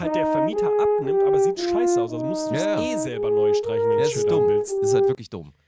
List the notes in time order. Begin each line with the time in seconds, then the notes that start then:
0.02 D#4
0.51 G#4
1.04 G4
1.57 F4
2.07 D#4
3.12 G#4
3.62 A#4
4.12 G#4
4.67 G4